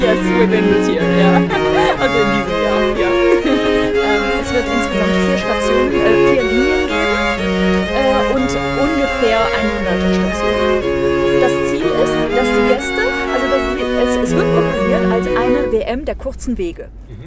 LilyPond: <<
  \new Staff \with { instrumentName = "violin" } { \time 4/4 \tempo 4 = 122 c''8 ais'8 gis'4 cis''4 dis''4 | f''4 dis''4 cis''4 dis''4 | f''4 fis''8 f''8 dis''2 | cis''4 fis''4 f''4 dis''4~ |
dis''4 f''2. | dis''2 cis''2 | dis''4 f''4 fis''4 e''4 | dis''4 cis''2 b'4 | }
  \new Staff \with { instrumentName = "violin" } { \time 4/4 fis'8 f'8 dis'4 gis'4 ais'8 c''8 | cis''4 c''4 ais'4 gis'4~ | gis'4 cis''2 c''4 | gis'4 cis''2. |
c''4 cis''2.~ | cis''4 c''4 gis'2 | fis'4 gis'4 fis'2~ | fis'4 gis'4 fis'2 | }
  \new Staff \with { instrumentName = "viola" } { \time 4/4 dis'4 c'4 cis'4 fis'4 | gis'4. fis'8 f'4 dis'4 | cis'2 ais'4 gis'8 fis'8 | f'4 fis'4 gis'4 ais'4 |
gis'2. ais'4~ | ais'4 gis'8 fis'8 f'2 | ais4 b4 cis'2 | b4. ais16 gis16 ais4 dis'4 | }
  \new Staff \with { instrumentName = "cello" } { \time 4/4 fis2 f4 dis4 | cis4 gis4 ais4 c'4 | cis'8 c'8 ais8 gis8 fis4 gis4 | cis4 ais4 gis4 fis4 |
gis4 cis4 cis'8 c'8 ais8 gis8 | fis4 gis4 cis2 | dis4 gis4 ais2 | b4 e4 fis4 b,4 | }
>>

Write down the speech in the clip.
Yes, so. within this year, ja. Also in diesem Jahr, ja. ähm, es wird insgesamt vier Stationen, äh, vier Linien geben yeah. äh, und ungefähr 100 Stationen das Ziel ist, dass die Gäste, also dass die, es, es wird propagiert als eine WM der kurzen Wege, mhm.